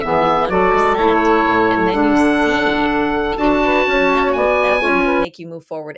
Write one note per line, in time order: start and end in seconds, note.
0.00 0.50 E3
0.00 0.48 B3
0.00 0.49 G#4
0.00 0.48 E5
0.48 0.72 F#3
0.48 0.96 F#4
0.48 3.61 A4
0.48 0.97 D5
0.72 0.96 G#3
0.97 1.45 A3
0.97 1.92 E4
0.97 1.93 C#5
1.45 1.92 A2
1.92 3.36 D3
1.92 3.36 D4
1.92 3.37 F#5
3.37 3.85 D4
3.37 4.80 F#4
3.37 4.32 A5
3.63 3.87 B4
3.86 4.34 C#4
3.86 4.35 C#5
4.32 4.82 B3
4.32 4.79 D5
4.32 5.25 G#5
4.79 5.25 C#4
4.79 5.25 F4
4.79 5.03 C#5
5.04 5.25 B4